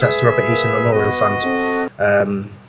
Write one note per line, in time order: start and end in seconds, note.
0.00 0.46 G#3
0.00 0.94 G#4
0.00 1.41 B4
0.00 0.92 E5
0.46 0.92 A#3
0.92 1.39 B3
0.92 1.87 F#4
0.92 1.86 D#5
1.42 1.88 C4
1.42 1.88 A4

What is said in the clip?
That's the Robert Eaton Memorial Fund. Um,